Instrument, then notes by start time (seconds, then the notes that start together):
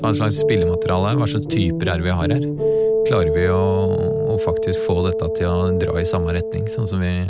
tuba
0.00 D3
0.36 A3
1.08 D3
1.48 E3
1.83 F#3
2.20 D3
2.57 A3